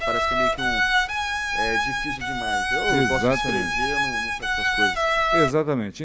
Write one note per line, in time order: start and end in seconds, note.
0.00 0.55 E5
0.58 1.08 F#5
1.08 2.18 G#5
2.20 3.30 F#5
3.30 4.40 G#5
4.42 4.95 F#5
4.95 5.50 E5